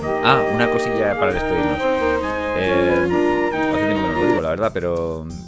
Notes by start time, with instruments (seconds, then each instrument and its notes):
0.00 bassoon D#3, viola A#3, saxophone G4, trumpet D#5
1.10 saxophone G#4, trumpet F5
1.29 viola D#4, bassoon D#4, trumpet G5
1.35 saxophone A#4
1.55 bassoon D4
1.77 bassoon C4, saxophone C5
1.99 bassoon A#3
2.21 bassoon G#3, trumpet G#5
2.64 bassoon C#4, viola F4, saxophone C#5
2.86 saxophone B4
3.09 bassoon D4, saxophone A#4, trumpet A#5
3.51 bassoon D#4, viola D#4, trumpet G5
3.73 trumpet D#5
3.95 trumpet A#5
4.15 bassoon D4, viola F4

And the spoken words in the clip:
Ah, una cosilla para despedirnos. Eh, hace tiempo que no lo digo, la verdad, pero